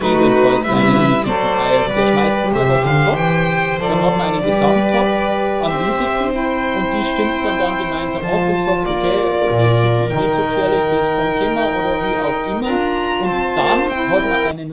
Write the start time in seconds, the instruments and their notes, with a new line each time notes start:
0.00 double bass A3, saxophone D#4, viola F#4, violin B4
0.61 double bass G3, saxophone E4, viola B4, violin E5
1.23 double bass F#3, saxophone A4, viola C5, violin D5
1.89 double bass G3, saxophone G4, viola B4
2.51 double bass C3, viola C5, violin E5
2.83 double bass D3, violin F5
3.14 double bass E3, violin G5
3.78 double bass F3, saxophone A4, violin D5
4.41 double bass G3, saxophone G4, viola B4
5.66 double bass C4, viola C5, violin E5
6.30 saxophone E4, violin G5
8.21 double bass F3, saxophone F4, violin A5
8.85 double bass A#3, viola A#4, violin D5
9.49 double bass A#2
10.09 double bass D#3, saxophone D#4, violin G5
12.01 double bass D#4
12.64 double bass D4, saxophone F4, violin A#5
13.24 double bass C4, viola C5, violin A5
13.58 double bass A#3
13.87 double bass C4, saxophone E4, violin G5
14.23 viola A#4